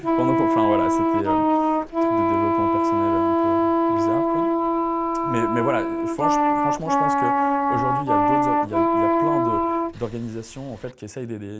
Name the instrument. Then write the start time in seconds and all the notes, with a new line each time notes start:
saxophone
0.00 E4
1.22 D#4
1.89 E4
6.16 D4
6.82 C#4
8.04 D4
8.68 E4